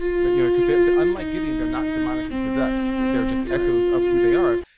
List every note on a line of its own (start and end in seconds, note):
0.00 1.15 F4
1.17 2.30 D#4
2.30 3.45 C4
3.46 4.62 F4